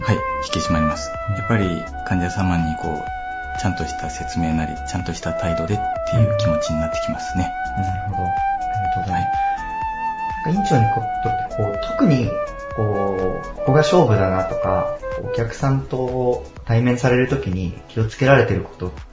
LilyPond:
\new Staff \with { instrumentName = "flute" } { \time 4/4 \tempo 4 = 124 c''4 d''4 e''2 | fis''1~ | fis''2~ fis''8. e''4 fis''16~ | fis''16 e''8 d''4 e''4 fis''4~ fis''16~ |
fis''8. g''4 fis''4 g''4 a''16~ | a''4.~ a''16 g''4 fis''4 e''16~ | e''4~ e''16 d''8 cis''2~ cis''16 | d''4 e''4 d''4 c''8 b'8 | }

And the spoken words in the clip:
はい、引き締まります。やっぱり患者様にこう、ちゃんとした説明なり、ちゃんとした態度でっていう気持ちになってきますね。なるほど。ありがとうございます。なんか院長にとってこう、特に、こう、ここが勝負だなとか、お客さんと対面されるときに気をつけられてることっ